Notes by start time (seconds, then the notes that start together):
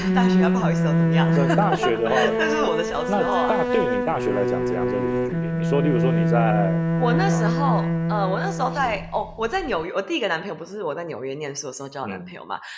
0.00 F#3
0.59 E3
1.76 A3
2.94 B3
4.11 B2
5.31 E3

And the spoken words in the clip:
大学啊，不好意思哦，怎么样？对，大学的话， 那就是我的小时候啊。大对你大学来讲，怎样叫远距离？你说，例如说你在……我那时候，呃，我那时候在哦，我在纽约，我第一个男朋友不是我在纽约念书的时候交男朋友嘛？